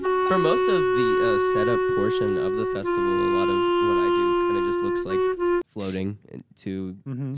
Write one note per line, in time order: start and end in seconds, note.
0.00 2.80 F#4
2.82 5.06 F4
5.06 5.34 F#4
5.37 5.62 F4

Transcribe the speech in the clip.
for most of the uh, setup portion of the festival, a lot of what I do kind of just looks like floating and to Mhm.